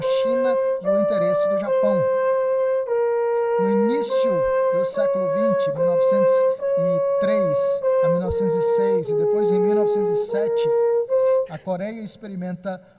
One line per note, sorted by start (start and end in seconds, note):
0.00 0.82 C5
0.84 1.66 D5
1.66 2.87 C5
2.87 4.08 A#4
4.08 4.91 C5
4.93 5.75 C#5
5.76 6.58 C5
6.59 7.81 C#5
7.81 8.22 C5
8.24 9.04 A#4
9.04 10.27 G#4
10.28 11.08 A#4
11.08 11.49 C5